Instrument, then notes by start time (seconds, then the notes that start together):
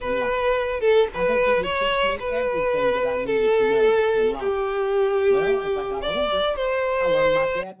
violin
0.00 B4
0.80 A4
1.13 B4
1.63 C#5
2.19 B4
3.26 A4
4.39 G4
6.01 D5
6.56 C5